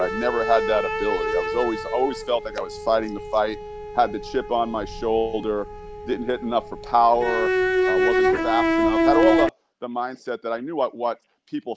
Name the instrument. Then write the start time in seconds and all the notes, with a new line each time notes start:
cello
0.00 A4
2.21 G#4
7.21 F#4
8.36 E4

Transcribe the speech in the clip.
I never had that ability. I was always always felt like I was fighting the fight, had the chip on my shoulder, didn't hit enough for power, uh, wasn't fast enough, had all the the mindset that I knew what what people